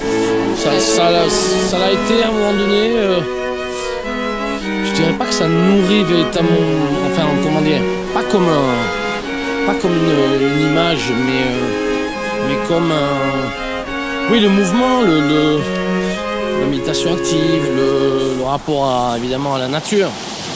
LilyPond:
<<
  \new Staff \with { instrumentName = "violin" } { \time 4/4 \tempo 4 = 104 a'4 cis''4 dis''4 e''4 | fis''4 dis''2 e''4 | fis''4 e''4 dis''4 cis''4~ | cis''2 dis''4 f''4 |
fis''4 dis''4 f''4 fis''4 | gis''2 f''2 | fis''4 gis''8 fis''8 f''4 dis''4~ | dis''4 cis''2. | }
  \new Staff \with { instrumentName = "violin" } { \time 4/4 e'4 a'2 b'4 | cis''4 b'2. | ais'4 gis'4 fis'4 gis'4 | fis'8 gis'8 ais'4 b'2 |
ais'4 gis'2 ais'4 | gis'4 c''4 cis''4. dis''8 | cis''4 dis''4~ dis''16 cis''4.~ cis''16 | c''4 gis'2. | }
  \new Staff \with { instrumentName = "viola" } { \time 4/4 cis'4 e'4 fis'4 b4 | fis'2. b8 cis'8 | dis'8 cis'8 b8 cis'8 dis'8 b8 gis8 cis'8~ | cis'4 fis'2 gis'4 |
cis'4 dis'4 cis'2 | dis'4 gis'2. | cis'4 gis'2 ais'4 | gis'8 fis'8 f'2. | }
  \new Staff \with { instrumentName = "cello" } { \time 4/4 a,4 a4 gis8 fis8 gis4 | ais4 b4. ais8 gis4 | g4 gis8 ais8 b8 gis8 f8 cis8 | fis2 b4 ais8 gis8 |
ais4 c'4 cis'4 ais4 | c'4 gis4 cis'4. c'8 | ais4 c'4 cis'4 fis4 | gis4 cis2. | }
>>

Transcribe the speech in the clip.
dans vos Ça, ça, l'a- ça l'a été à un moment donné. euh, je dirais pas que ça nourrit véritablement. Enfin, comment dire Pas comme un, pas comme une, une image, mais euh, mais comme un. Oui, le mouvement, le, le- la méditation active, le, le rapport à, évidemment à la nature.